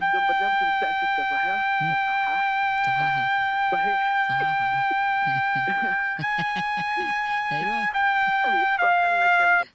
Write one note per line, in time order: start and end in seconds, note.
0.00 6.21 G5
6.21 7.92 G#5
7.93 8.78 G5
8.78 9.63 F5